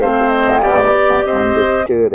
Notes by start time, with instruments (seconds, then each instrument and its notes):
0.00 bassoon A3, clarinet C4, oboe C5, flute F5
0.29 flute D#5
0.59 bassoon B3, clarinet G4, oboe D5, flute D5
1.24 bassoon C4, oboe C5, flute D#5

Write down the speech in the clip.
as a child, I understood